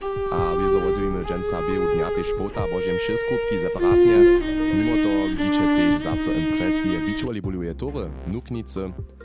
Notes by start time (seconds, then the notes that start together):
0.01 G4
1.24 G#4
2.53 A#4
3.78 F4
4.40 D#4
5.37 D4
6.00 D#4